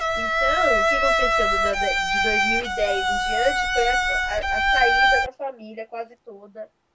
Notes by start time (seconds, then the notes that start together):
0.00 E5
1.73 G5
2.64 F#5
4.42 G5